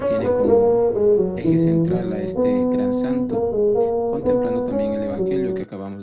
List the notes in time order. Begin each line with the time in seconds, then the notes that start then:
0.00 C#4
0.23 B3
0.47 A#3
0.94 G#3
1.16 F#3
1.43 E3
1.88 F#3
2.35 B3
3.30 A#3
3.52 G#3
3.74 A#3
4.23 B3
4.70 C#4
5.16 F#3